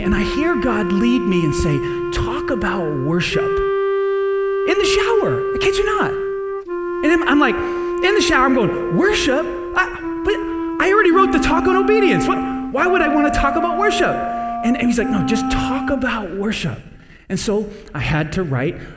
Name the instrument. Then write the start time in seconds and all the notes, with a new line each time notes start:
clarinet
0.00 F4
3.30 G4
6.65 F4
9.98 E4
11.09 C4
12.73 A#3
14.96 C4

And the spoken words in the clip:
And I hear God lead me and say, talk about worship in the shower. I kid you not. And then I'm like, in the shower, I'm going, worship? I, but I already wrote the talk on obedience. What, why would I want to talk about worship? And, and he's like, no, just talk about worship. And so I had to write